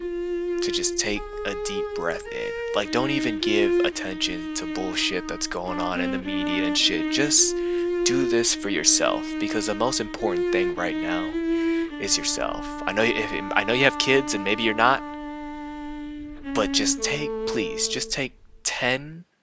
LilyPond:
\new Staff \with { instrumentName = "viola" } { \time 4/4 \tempo 4 = 106 f'2 gis'2 | ais'4 dis'4 f'4 dis'4~ | dis'2 d'8 c'8 d'4 | dis'4 f'2 dis'4~ |
dis'2 f'4 dis'4 | e'4 d'2.~ | d'1~ | d'4 cis'4 a2 | }